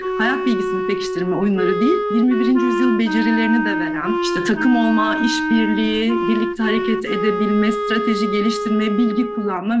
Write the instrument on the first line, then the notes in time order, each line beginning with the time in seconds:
clarinet
0.00 F#4
1.54 G#4
2.27 F#4
2.52 F4
3.03 D#4
4.01 F4
4.53 D#4
6.05 F4
6.58 F#4
7.03 G#4